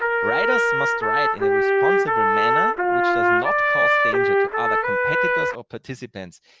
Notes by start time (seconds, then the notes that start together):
0.00 A#4
1.00 A4
1.40 G4
2.06 A4
2.78 F4
3.44 D5
4.13 G4
4.53 A4
4.83 B4